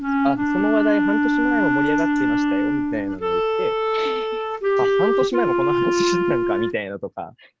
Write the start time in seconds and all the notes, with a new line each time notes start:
0.00 C#4
0.35 D4
3.19 A4
4.60 G4
5.31 F4